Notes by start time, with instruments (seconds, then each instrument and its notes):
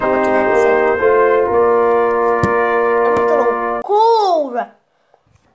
0.00 tuba C4, trombone D#4, horn G4, trumpet C5
0.52 tuba A#3
0.98 tuba A3, trombone F4, horn C5
1.47 tuba A#3, horn A#4, trumpet D5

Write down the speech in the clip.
A quantidade certa. É muita loucura.